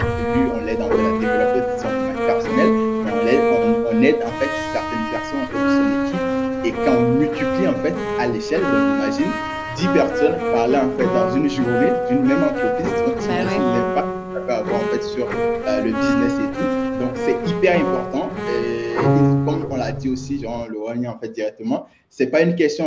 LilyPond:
\new Staff \with { instrumentName = "double bass" } { \time 4/4 \tempo 4 = 98 ais4. a8 b4 c'8 ais8 | a4 ais2 dis'4~ | dis'4 cis'4 c'4 ais4 | c'4 gis4 cis'4 dis'4 |
cis'8 b8 ais8 gis8 fis4 b4 | cis'8 b8 ais8 gis8 fis2 | gis4 ais8 c'8 cis'4 c'4 | ais8 gis8 fis4 gis4 cis4 | }